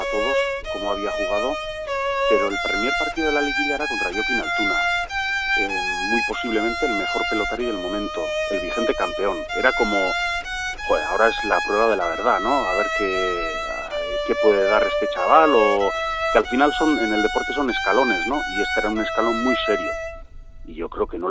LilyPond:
\new Staff \with { instrumentName = "violin" } { \time 4/4 \tempo 4 = 95 cis''4 dis''2 cis''4 | f''4 g''4 gis''8 g''8 f''4 | g''4 gis''4 f''2 | dis''2. f''4~ |
f''8 fis''8 gis''2 e''4~ | e''2 d''2 | cis''4 e''4 fis''2 | g''4 fis''4 e''2 | }